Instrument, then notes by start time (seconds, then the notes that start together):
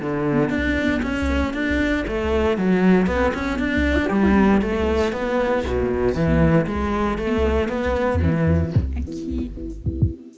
cello
0.00 D3
0.49 D4
1.02 C#4
1.53 D4
2.07 A3
2.57 F#3
3.06 B3
3.34 C#4
3.58 D4
4.10 G3
4.61 A3
5.12 B3
5.66 B2
6.14 E3
6.66 G#3
7.17 A3
7.68 B3
8.21 E3